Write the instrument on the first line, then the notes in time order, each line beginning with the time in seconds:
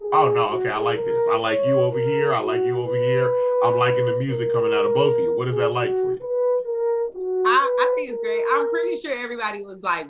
horn
0.00 G#4
0.49 F#4
0.75 G#4
0.95 A#4
1.43 C#5
1.90 A#4
2.39 F#4
2.83 B4
4.28 A#4
5.49 G#4
5.72 F#4
6.20 B4
6.64 A#4
7.14 F#4
7.60 B4
8.09 A#4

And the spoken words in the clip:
oh no, okay, I like this. I like you over here. I like you over here. I'm liking the music coming out of both of you. What is that like for you? I, I think it's great. I'm pretty sure everybody was like